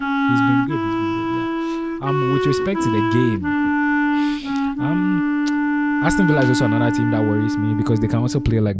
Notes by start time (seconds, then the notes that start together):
0.00 C#4
0.67 E4
2.02 F#4
2.71 E4
3.40 D4
4.40 C#4
4.74 D4